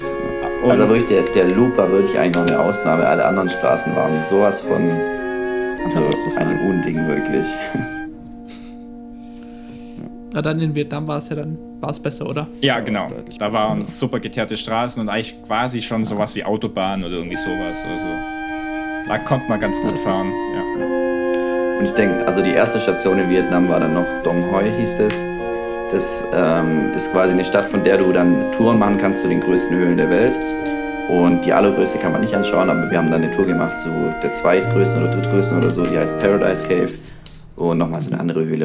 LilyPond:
<<
  \new Staff \with { instrumentName = "trumpet" } { \time 4/4 \tempo 4 = 52 cis''2 f''4 g''4 | gis''4 ais''8 gis''8 g''4 f''4~ | f''1~ | f''2. g''4~ |
g''8 gis''8 ais''4 gis''4 g''4~ | g''4 gis''2 g''4 | gis''2 g''2 | f''8 g''16 gis''16 f''2 dis''4 | }
  \new Staff \with { instrumentName = "horn" } { \time 4/4 gis'4 ais'4 c''4 cis''4 | dis''4 ais'2.~ | ais'1~ | ais'1~ |
ais'2 c''4 d''4 | c''2 cis''4 ais'4 | c''4 ais'2 c''4~ | c''8 gis'8 ais'4. gis'8 g'4 | }
  \new Staff \with { instrumentName = "viola" } { \time 4/4 f'4. fis'8 gis'4 ais'4 | gis'8 fis'8 f'4 dis'4 d'4~ | d'1~ | d'2. dis'4~ |
dis'4 f'2. | e'4 f'2 dis'4~ | dis'4 f'4 dis'2~ | dis'2 d'4 ais4 | }
  \new Staff \with { instrumentName = "tuba" } { \time 4/4 cis'8 c'8 ais4 gis4 ais4 | c'4 d'4 dis'4 ais4~ | ais1~ | ais2. dis'4~ |
dis'4 d'4 c'4 ais4 | c'4 f4 ais4 dis'8 cis'8 | c'4 d'4 dis'8 d'8 c'8 ais8 | gis8 f8 ais4 ais,4 dis4 | }
>>